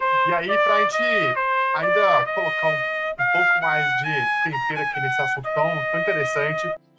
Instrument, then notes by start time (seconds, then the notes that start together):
trumpet
0.00 C5
0.47 D5
0.91 D#5
1.35 C5
1.81 D5
2.26 D#5
3.18 F5
3.61 F#5
4.04 G#5
4.52 A#5
4.74 G#5
4.94 F#5
5.44 D#5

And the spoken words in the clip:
E aí, para a gente ainda colocar um, um pouco mais de tempero aqui nesse assunto tão, tão interessante,